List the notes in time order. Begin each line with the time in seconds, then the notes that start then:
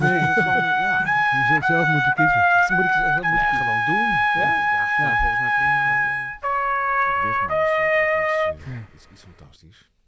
0.00 F#5
1.05 G#5
1.61 F#5
2.16 F5
2.68 F#5
3.21 G#5
6.42 C#5
7.49 D#5